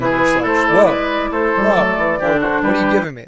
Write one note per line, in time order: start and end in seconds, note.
0.00 0.42 E3
0.00 1.73 E4
0.00 0.42 G#4
0.00 0.42 B4
0.42 0.86 A3
0.42 0.85 A4
0.42 0.67 C5
0.68 1.32 D5
0.85 1.30 G#3
0.85 1.29 B4
1.31 1.53 A3
1.31 2.19 A4
1.31 1.75 C5
1.56 1.75 G3
1.74 1.97 F#3
1.74 2.18 A3
1.74 2.41 D5
1.97 2.19 E3
2.19 2.61 D3
2.19 3.04 D4
2.19 2.39 G4
2.39 2.61 F#4
2.39 2.62 C5
2.61 3.04 G3
2.61 3.04 G4
2.61 3.04 B4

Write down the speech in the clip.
and they're just like, just whoa, whoa, whoa, what are you giving me?